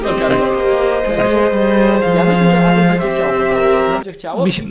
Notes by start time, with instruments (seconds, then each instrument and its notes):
0.00 cello C4, viola G4, violin C5 D#5
0.53 cello A#3
1.04 cello G#3, viola G#4
1.51 cello G3
2.00 cello F3, violin F5
2.99 cello C4, viola G4, violin E5
3.53 violin A#4